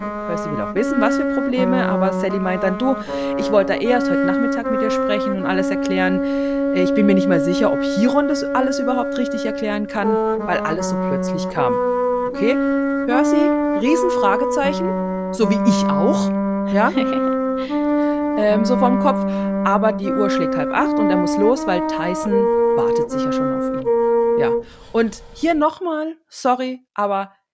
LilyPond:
\new Staff \with { instrumentName = "bassoon" } { \time 4/4 \tempo 4 = 78 gis4 cis'4 fis4 gis4 | cis4 cis'4 c'4 cis'4~ | cis'1~ | cis'4 a8 gis8 fis4 b4 |
cis'4 d'4 b4 fis4 | g2 c'4 d'4 | g2 c'4 d'4 | dis'4 ais4 c'4 ais4 | }